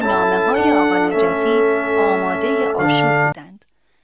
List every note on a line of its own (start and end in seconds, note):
0.00 0.57 C#4
0.00 0.56 E4
0.00 3.32 A4
0.00 0.54 A5
0.54 1.11 D4
0.54 1.14 D4
0.54 1.09 F#5
1.10 2.78 A3
1.10 2.78 C#4
1.10 2.77 E5
2.78 3.32 D3
2.78 3.32 D4
2.78 3.32 F5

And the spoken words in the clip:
نامه های آقا نجفی آماده آشوب بودند.